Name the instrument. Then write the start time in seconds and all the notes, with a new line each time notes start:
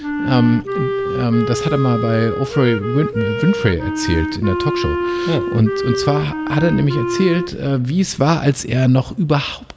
clarinet
0.00 D4
0.64 G4
1.28 G#4
2.50 A#4
2.80 G#4
3.12 A#4
3.76 D#4
4.40 F4
5.62 G4
6.27 D#4
6.86 F4